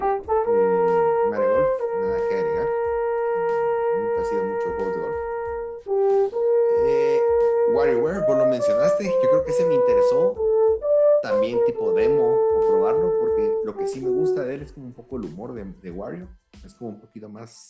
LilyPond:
\new Staff \with { instrumentName = "horn" } { \time 4/4 \tempo 4 = 133 g'8 a'8 ais'2 c''4 | ais'1~ | ais'1~ | ais'4 g'4 ais'2~ |
ais'2 dis''4 d''4 | c''4 b'2 a'4 | d''4 c''8 ais'8 a'2~ | a'2~ a'8 g'8 fis'4 | }